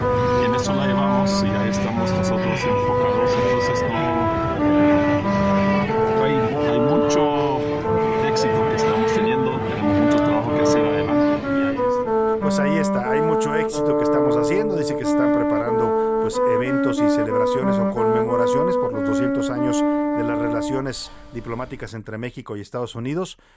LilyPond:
\new Staff \with { instrumentName = "bassoon" } { \time 4/4 \tempo 4 = 92 b4 g2 fis4 | b2 e'4 d'4 | g4 a4 d2 | a2. d'4 |
d4 d'8 cis'8 b8 a8 g4 | a4 d2 d'4 | a4 b8 cis'8 d'8 b8 g8 a8 | b4 cis'4 d'2 | }